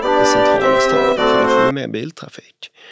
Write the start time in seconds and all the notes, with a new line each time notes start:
0.00 B3 D4 G4 D5
0.59 C4 E5
0.91 B3
1.16 A3 C4 F#4 D5
1.45 C5